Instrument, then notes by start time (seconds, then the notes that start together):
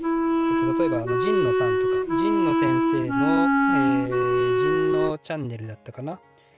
clarinet
0.00 E4
1.03 F#4
2.06 E4
3.06 C#4
4.08 F#4